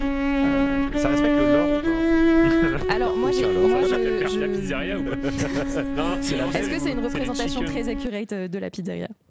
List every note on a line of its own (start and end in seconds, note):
0.00 0.91 C#4
0.92 1.83 D4
1.83 2.75 E4
2.78 4.62 F#4
4.62 8.07 C#4